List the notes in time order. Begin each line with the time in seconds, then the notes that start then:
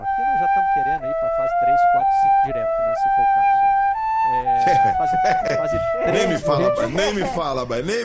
0.00 G5
1.00 E5
1.49 F5
1.98 G5
2.48 E5
2.95 G5
3.93 A5
4.44 G5
4.92 F#5
5.41 E5
6.41 D5